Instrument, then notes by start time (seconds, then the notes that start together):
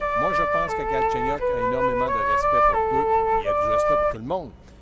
flute
0.00 D5
0.68 A4
1.39 B4
2.07 C#5
2.41 D5
2.73 A4
3.44 D5